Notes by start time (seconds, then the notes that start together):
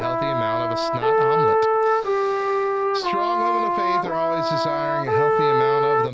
0.00 E4
1.01 A4
2.04 G4
3.02 F4
4.07 E4
5.06 A4